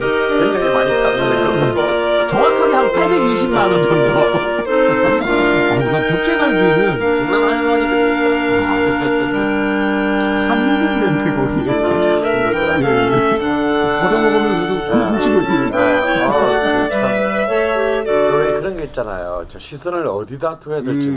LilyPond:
<<
  \new Staff \with { instrumentName = "violin" } { \time 4/4 \tempo 4 = 103 dis''2. d''4 | c''2 d''2 | c''4 f''4 g''2 | f''1 |
g''1 | d''4 e''8 g''8 f''8 e''8 fis''4~ | fis''2 a''4 g''4 | fis''4 e''2 d''4 | }
  \new Staff \with { instrumentName = "clarinet" } { \time 4/4 ais'4 c''2 ais'4~ | ais'4 a'4 ais'2 | a'4 ais'2.~ | ais'1~ |
ais'1 | e'16 f'8. ais'4 a'2~ | a'2. b'8 cis''8 | d''4. b'8 cis''4 a'4 | }
  \new Staff \with { instrumentName = "clarinet" } { \time 4/4 g'2 f'2 | g'4 f'2. | dis'4 f'4 dis'2 | d'1~ |
d'1~ | d'2 cis'4 d'4~ | d'4. e'8 fis'8 e'8 d'8 e'8 | fis'8 d'8 b'4 a'8 g'8 fis'4 | }
  \new Staff \with { instrumentName = "bassoon" } { \time 4/4 dis'8 d'8 c'8 ais8 a4 ais4 | dis4 f4 ais2 | c'4 d'4 dis'4 dis4 | ais1 |
g1 | a4. e8 a4 d4~ | d2 d'8 cis'8 b4 | a4 g4 a4 d4 | }
>>